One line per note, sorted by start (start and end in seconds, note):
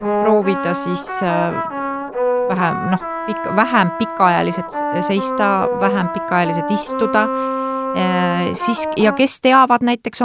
0.01 0.42 G#3
0.42 1.06 C#4
1.07 1.27 F#4
1.27 1.49 D#4
1.50 1.69 E4
1.69 2.12 C#4
2.13 2.56 B3
2.58 3.00 F#4
3.00 4.71 E4
4.73 5.15 D4
5.15 5.57 C4
5.57 6.00 B3
6.00 6.42 E4
6.42 6.85 D4
6.86 8.58 C4
8.58 8.76 F4
8.76 8.98 D#4
9.01 9.21 C#4